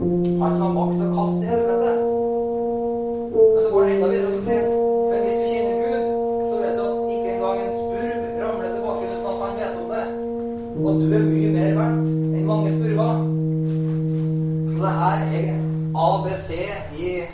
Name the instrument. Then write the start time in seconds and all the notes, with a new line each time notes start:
tuba
0.00 F3
1.46 A#3
3.33 A3
3.70 G3
4.46 A#3
10.75 D#3